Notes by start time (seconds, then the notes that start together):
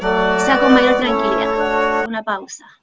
0.00 F#3 A3 F#4 D5
0.49 G#3 B3
1.01 A3 C#4 E4 C#5
1.54 D4 F#4